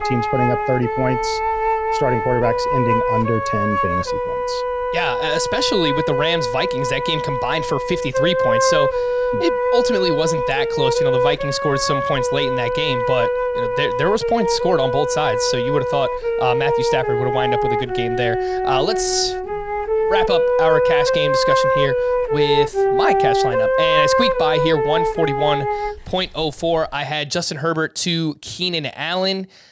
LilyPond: \new Staff \with { instrumentName = "flute" } { \time 4/4 \tempo 4 = 74 gis'4 a'2 b'4 | cis''4 b'2.~ | b'2 c''4 b'4~ | b'4 ais'8 b'8 cis''4 b'4~ |
b'4. ais'8 b'2 | ais'4 gis'4 fis'2 | gis'8 a'8 b'4 c''4 b'8 a'8 | g'4 c''4 b'8 a'8 gis'4 | }